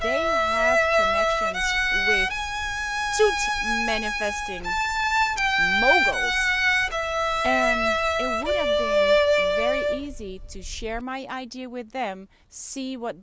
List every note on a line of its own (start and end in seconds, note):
0.00 1.53 E5
1.53 2.29 F#5
2.29 4.60 G#5
4.64 5.36 A5
5.36 6.12 G5
6.12 6.89 F#5
6.91 8.44 E5
8.45 9.99 D5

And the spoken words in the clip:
They have connections with toot manifesting moguls. And it would have been very easy to share my idea with them, see what